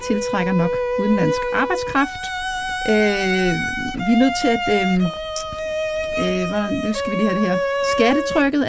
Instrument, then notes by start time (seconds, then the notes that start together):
violin
0.00 B4
1.96 F#5
3.99 F5
4.99 D#5
6.94 C#5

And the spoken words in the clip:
tiltrækker nok udenlandsk arbejdskraft. Øh, vi er nødt til at... Øh, øh, hvordan, nu skal vi lige have det her. Skattetrykket